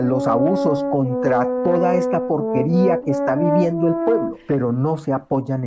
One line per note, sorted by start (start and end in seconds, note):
0.00 1.01 C#4
1.01 2.34 B3
2.34 2.68 A3
2.68 3.01 B3
3.01 3.33 C#4
3.33 3.67 D4
3.67 4.35 E4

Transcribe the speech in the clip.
los abusos, contra toda esta porquería que está viviendo el pueblo, pero no se apoyan